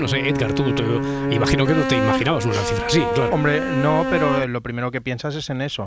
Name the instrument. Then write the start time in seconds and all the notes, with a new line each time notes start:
cello
0.00 C#3
1.65 C4
2.22 A#3
3.32 C4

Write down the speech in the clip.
No sé, Edgar, tú, te- imagino que no te imaginabas una cifra así, claro. Hombre, no, pero lo primero que piensas es en eso.